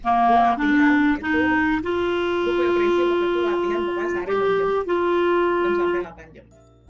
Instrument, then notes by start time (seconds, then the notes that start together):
clarinet
0.03 A#3
0.57 D4
1.21 D#4
1.82 F4
4.26 G4
4.85 F4